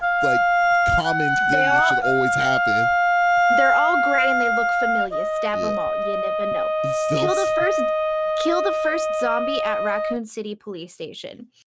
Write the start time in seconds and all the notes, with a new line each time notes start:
0.00 F5
1.03 F#5
2.02 F5
5.10 D#5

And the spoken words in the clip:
like common thing They that all- should always happen. They're all gray and they look familiar. Stab Yeah. them all. You never know. Still kill the first kill the first zombie at Raccoon City police station.